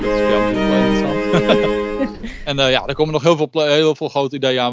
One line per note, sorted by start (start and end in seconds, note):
0.00 0.54 G#3
0.00 2.12 D#4
0.00 0.53 G#4
0.00 0.54 C5
0.53 1.07 G3
0.53 1.07 A#4
0.53 1.06 D#5
1.06 2.13 G#3
1.06 2.15 G#4
1.06 2.12 C5